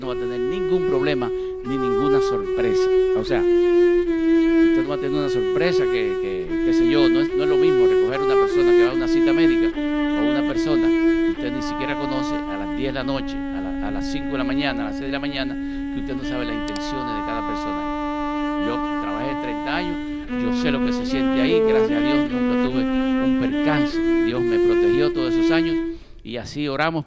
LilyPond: \new Staff \with { instrumentName = "viola" } { \time 4/4 \tempo 4 = 74 fis'2 g'4 fis'4 | f'4 e'4 fis'2 | e'4 fis'4 g'8 f'8 e'4 | d'4 e'4 d'2 |
cis'1 | d'1~ | d'4 b4 c'8 a8 d'8 b8 | c'4 d'8 e'8 f'4 e'4 | }